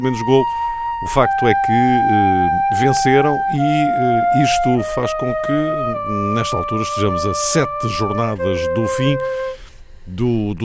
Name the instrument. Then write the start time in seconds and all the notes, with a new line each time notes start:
flute
0.00 A#5
1.18 G5
3.57 F5
4.76 D#5
5.94 D5
8.37 C5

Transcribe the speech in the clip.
menos gol, o facto é que eh, venceram e eh, isto faz com que, nesta altura, estejamos a sete jornadas do fim do, do